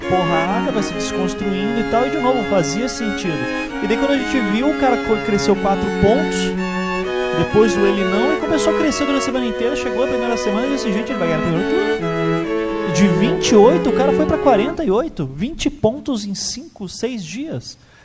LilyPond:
<<
  \new Staff \with { instrumentName = "violin" } { \time 4/4 \tempo 4 = 130 cis''4 dis''2 f''4~ | f''2~ f''8 fis''8 gis''4 | fis''2 f''2 | fis''2~ fis''16 a''4 gis''8.~ |
gis''4~ gis''16 fis''4 e''4.~ e''16~ | e''16 dis''2.~ dis''8. | e''4 fis''4 e''4 cis''4~ | cis''4 b'4 a'4 gis'4 | }
  \new Staff \with { instrumentName = "violin" } { \time 4/4 f'4 ais'8 fis'8 gis'2~ | gis'1 | ais'4 gis'2. | a'2~ a'16 cis''4 dis''8.~ |
dis''16 cis''2 b'4 cis''8.~ | cis''16 b'2.~ b'8.~ | b'4 a'4 gis'4 a'4~ | a'4. gis'4 fis'4 f'8 | }
  \new Staff \with { instrumentName = "viola" } { \time 4/4 cis'2 c'4 cis'4~ | cis'2. dis'4 | cis'4 dis'4 cis'2~ | cis'2~ cis'16 fis'4.~ fis'16~ |
fis'16 f'4 fis'4 gis'4 fis'8.~ | fis'1 | b4 cis'8 d'8 e'2 | fis'4. cis'2~ cis'8 | }
  \new Staff \with { instrumentName = "cello" } { \time 4/4 ais8 gis8 fis8 dis8 gis4 cis4~ | cis2 cis'4 c'4 | ais4 gis4 cis'4 cis4 | fis2.~ fis16 b8.~ |
b16 cis'8 b8 a4 gis4 ais8.~ | ais16 b2~ b8. a4 | gis4 a4 e4 a8 gis8 | fis8 e8 dis8 f8 fis4 cis4 | }
>>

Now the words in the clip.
porrada, vai se desconstruindo e tal, e de novo, fazia sentido. E daí quando a gente viu, o cara cresceu quatro pontos, depois do ele não, e começou a crescer durante a semana inteira, chegou a primeira semana e disse assim, gente, ele vai ganhar no primeiro turno. De 28, o cara foi para 48, 20 pontos em 5, 6 dias.